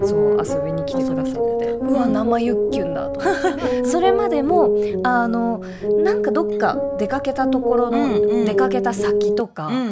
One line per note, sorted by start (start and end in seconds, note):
0.00 0.42 G#3
0.47 0.91 C#4
0.91 1.35 C4
1.35 1.80 A#3
1.80 2.24 C4
2.24 2.45 A#3
2.45 2.68 G#3
2.70 3.60 C#4
3.61 4.01 B3
4.01 4.46 A#3
4.48 4.90 G#3
4.90 5.79 F#3
5.81 6.71 G#3
6.72 7.39 C#4
7.39 7.61 C4
7.61 8.06 A#3
8.08 8.51 G#3
8.51 8.96 G3
8.97 9.41 G#3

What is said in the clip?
そう、遊びに来てくださって。うわ、生ユッキュンだと思って。それまでも、あの、なんかどっか出かけたところの、出かけた先とか、